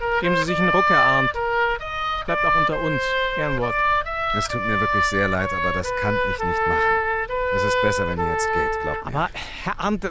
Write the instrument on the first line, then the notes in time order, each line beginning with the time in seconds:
oboe
0.00 A#4
0.22 C5
0.47 D5
1.34 A#4
1.79 D#5
2.27 D5
2.71 C5
3.61 D5
4.04 E5
4.49 D5
5.38 C#5
5.83 B4
6.38 A4
7.28 B4
8.17 A4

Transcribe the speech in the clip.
Geben Sie sich einen Ruck, Herr Arndt. Es bleibt auch unter uns. Ehrenwort. Es tut mir wirklich sehr leid, aber das kann ich nicht machen. Es ist besser, wenn ihr jetzt geht, glaubt mir. Aber, Herr Arndt...